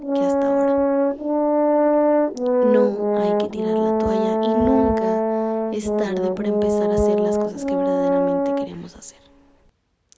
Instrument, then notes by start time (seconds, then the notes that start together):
horn
0.00 C#4
1.18 D4
2.34 B3
2.91 G#3
3.49 A3
5.82 G#3
6.06 F#3
6.38 G#3
7.54 C#4